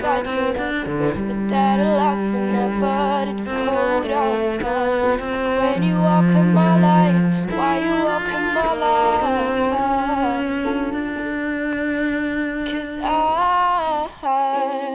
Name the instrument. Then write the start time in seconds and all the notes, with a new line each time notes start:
cello
0.00 B3
0.25 C4
0.57 D4
0.86 D3
1.15 G3
3.45 C4
3.73 B3
4.02 A3
4.62 B3
5.19 C4
5.75 F3
7.50 E4
8.07 F4
8.66 A#3
9.20 C4
9.79 C#4
10.93 D4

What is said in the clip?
that you love me, but that'll last forever. It's cold outside. Like when you walk in my life. Why you walk in my life? Cause I